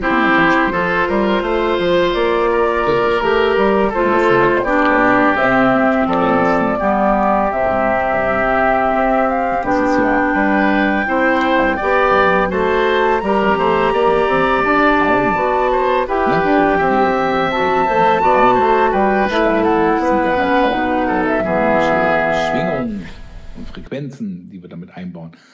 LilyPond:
<<
  \new Staff \with { instrumentName = "flute" } { \time 4/4 \tempo 4 = 84 c''2. d''4~ | d''8 ais'4 c''4 d''4 e''8~ | e''8 d''2 e''4.~ | e''4 f''8 g''2~ g''8~ |
g''4. a''4 ais''4.~ | ais''8 a''2 g''4.~ | g''8 a''2 g''8 e''8 fis''8~ | fis''4.~ fis''16 e''2~ e''16 | }
  \new Staff \with { instrumentName = "oboe" } { \time 4/4 g'4 a'8 ais'8 c''4. ais'8~ | ais'4. a'4 g'4.~ | g'8 a'4 g'2~ g'8~ | g'2~ g'8 b'4 c''8~ |
c''8 d''4 c''4 ais'8 c''8 d''8~ | d''2 c''8 b'4 e''8~ | e''4. d''8 c''8 b'4 a'8 | b'4. a'8 gis'2 | }
  \new Staff \with { instrumentName = "clarinet" } { \time 4/4 e'4 f'2.~ | f'8 g'4 f'4 d'4 c'8~ | c'4. b4 c'4.~ | c'4. d'2 e'8~ |
e'8 g'4 fis'4 g'4.~ | g'4. fis'4 g'4.~ | g'8 fis'8 c''8 fis'4. e'4~ | e'8 cis'8 dis'4 b2 | }
  \new Staff \with { instrumentName = "bassoon" } { \time 4/4 c'4 f8 g8 a8 f8 ais4~ | ais8 a8 g8 a4 b4 c'8~ | c'8 f4 g4 c4.~ | c8 c'4 b4 g4 c'8~ |
c'8 b4 a4 g8 a8 ais8 | c'8 d'4 b4 e'8 d'8 c'8~ | c'4 a8 b8 a8 g8 a4 | b4 b,4 e2 | }
>>